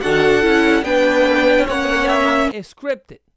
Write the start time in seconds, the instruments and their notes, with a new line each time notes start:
0.00 cello D4, viola F#4, violin A4 F#5
0.41 cello C#4, viola E4
0.82 cello B3, viola D4, violin B4 G5
1.65 cello A#3, viola C#4, violin C#5 F#5
2.08 violin E5